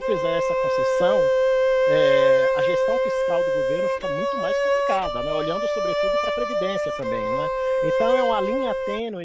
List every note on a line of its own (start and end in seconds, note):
0.00 4.00 C5
4.01 5.01 C#5
5.02 7.02 D5
7.02 9.00 C5